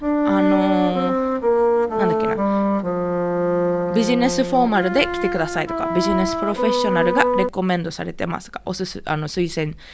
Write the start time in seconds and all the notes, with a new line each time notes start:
0.00 D4
0.93 C4
1.41 A#3
1.89 A3
2.35 G3
2.82 F3
4.71 F4
5.66 E4
6.55 B3